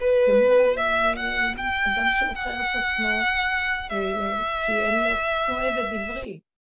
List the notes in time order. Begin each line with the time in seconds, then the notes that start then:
0.00 B4
0.76 E5
1.16 F#5
1.57 G5
2.34 F#5
3.89 E5